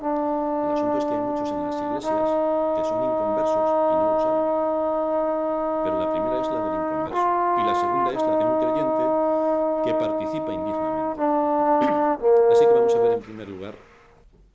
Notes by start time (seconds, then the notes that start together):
0.00 D4
2.02 D#4
7.11 F4
8.13 D#4
11.17 D4
12.18 A#3